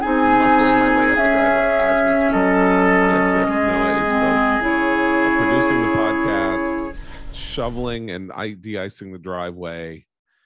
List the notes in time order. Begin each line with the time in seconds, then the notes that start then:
0.00 C4 D#4 G#4 G#5
1.16 C#4 E5
2.31 F#3 A4 D#5
3.48 G#3 G#4
4.06 C4
4.58 C#3 E4
4.65 C#5